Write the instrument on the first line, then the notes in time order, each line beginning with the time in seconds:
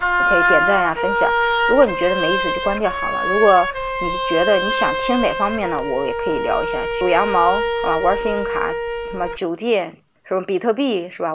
oboe
0.00 F4
0.95 A#4
1.86 C5
2.83 C#5
3.73 C5
5.61 A#4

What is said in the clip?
你可以点赞呀，分享。如果你觉得没意思，就关掉好了。如果你觉得你想听哪方面呢，我也可以聊一下。有羊毛是吧？玩信用卡，什么酒店，什么比特币是吧？